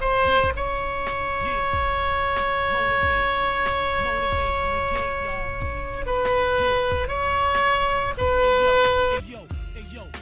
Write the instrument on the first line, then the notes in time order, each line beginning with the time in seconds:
oboe
0.00 C5
0.56 C#5
6.06 B4
7.08 C#5
8.17 B4